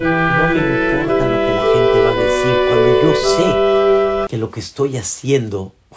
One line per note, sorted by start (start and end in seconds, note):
0.00 0.52 E3
0.00 1.60 E4
0.00 0.55 G4
0.00 1.06 B4
0.52 1.06 F#3
0.52 1.08 A4
1.06 1.60 G3
1.06 4.27 B4
1.06 2.13 E5
1.60 2.15 A3
1.60 2.14 G4
2.15 2.69 B3
2.15 3.22 F#4
2.15 3.22 D5
2.71 3.21 A3
3.21 4.27 G3
3.21 4.27 G4
3.21 4.27 E5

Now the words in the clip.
No me importa lo que la gente va a decir cuando yo sé que lo que estoy haciendo